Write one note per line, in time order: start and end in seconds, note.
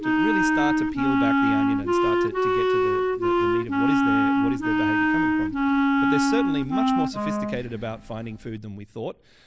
0.00 0.92 D#4
0.93 1.84 C#4
1.84 2.29 F4
2.31 3.18 F#4
3.18 3.63 F4
3.68 4.58 C#4
4.58 5.50 D#4
5.50 6.65 C#4
6.66 7.10 C4
7.10 7.56 G#3